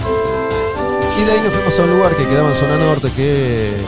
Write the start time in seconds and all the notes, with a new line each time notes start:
0.00 A3 E4 A4 C5
0.73 B3 D4 G4 D5
1.14 A4
1.49 G3 G4 B4
2.22 C4 C5 D#5